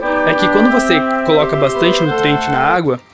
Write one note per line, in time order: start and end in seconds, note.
0.00 0.69 B3
0.00 0.35 D#4
0.00 1.38 G4
0.00 0.69 D5
0.35 0.67 D4
0.67 1.36 C4
0.67 1.73 C4
0.67 2.05 E5
1.36 2.05 G4
1.36 2.76 C5
1.73 2.07 B3
2.05 2.76 A3
2.05 2.76 A4
2.05 2.74 F#5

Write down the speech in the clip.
É que quando você coloca bastante nutriente na água,